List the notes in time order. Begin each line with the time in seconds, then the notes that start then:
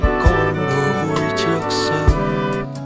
0.00 D3 F#4 A4 D5
0.28 E3 G4
0.52 F#3 A4 D5 F#5
0.81 G3
1.05 A3 C#5 E5
1.34 G4
1.58 D3 F#4 A4 D5
2.11 G3 G4 B4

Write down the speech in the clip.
con đùa vui trước sân.